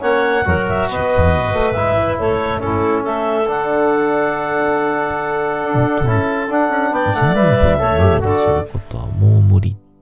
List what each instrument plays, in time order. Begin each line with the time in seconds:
0.00 bassoon A#3, trombone C#4, clarinet C#5 F#5
0.44 bassoon F#3, trombone F#4, clarinet A#4
0.68 clarinet E5
0.88 bassoon B3, clarinet B4 D#5
1.53 bassoon A3
1.72 bassoon G#3, trombone E4, clarinet E5
1.95 bassoon E3
2.18 bassoon A3, clarinet A4 C#5
2.58 bassoon A2, trombone C#4, clarinet E4 A4
3.02 bassoon A3, clarinet A4 E5
3.47 bassoon D3, trombone D4, clarinet F#5
5.63 bassoon D4
6.05 bassoon C#4, trombone E4, clarinet A5
6.49 bassoon D4, trombone D4, clarinet F#5
6.69 bassoon C#4
6.91 bassoon B3, clarinet D5 G5
7.14 bassoon A3, clarinet F#5
7.34 bassoon G3, trombone B4, clarinet E5
7.78 bassoon A3, trombone A4, clarinet C#5
7.99 trombone G4
8.21 bassoon D3, trombone F#4, clarinet A4 D5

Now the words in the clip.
コントの子孫のさんもいればみたいな、本当全部を網羅することはもう無理っ